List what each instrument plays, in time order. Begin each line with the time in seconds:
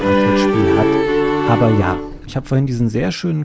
0.00 cello G3, viola D4, violin B4
0.29 violin G4
0.50 cello C#3, viola E4, violin A4
1.05 cello D3, viola D4, violin F#4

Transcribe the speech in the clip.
Arcade-Spiel hat. Aber ja, ich habe vorhin diesen sehr schönen